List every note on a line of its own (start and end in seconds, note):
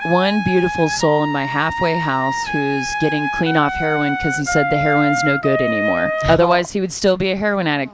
0.00 0.98 G#5
1.00 2.45 A#5
2.45 3.44 G#5
3.45 4.43 F#5
4.46 5.42 F5
5.42 6.41 D#5